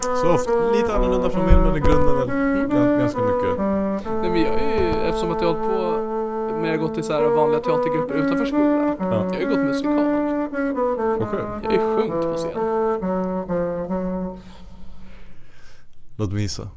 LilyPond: \new Staff \with { instrumentName = "bassoon" } { \time 4/4 \tempo 4 = 134 b4 ais4 b,4 fis4 | b4 cis'4 d'4 b4 | g4 a2.~ | a1 |
ais4 b4 cis'4 d'4 | fis4 cis'4 d'4. cis'8 | b8 a8 gis4 a4 e4 | a4 fis4 f4 fis4 | }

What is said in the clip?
Soft. Lite annorlunda från min men i grunden väl Mm. gans- ganska mycket. Nej men jag är ju, eftersom att jag har hållit på med att gå till så här vanliga teatergrupper utanför skola. Ja. Jag har ju gått musikal. Okej, Jag har ju sjungit på scen. låt mig gissa.